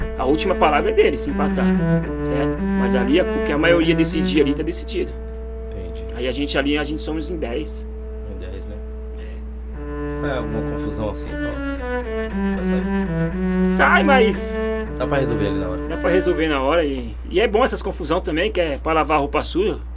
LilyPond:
\new Staff \with { instrumentName = "cello" } { \time 4/4 \tempo 4 = 117 a2~ a8 g8 fis8 e8 | d4 g4 a4 d8 e8 | fis8 d8 a2.~ | a1~ |
a2. d4~ | d2 d'8 cis'8 b8 a8 | g8 fis8 g8 e8 fis4 g4 | a4 d2 d'4 | }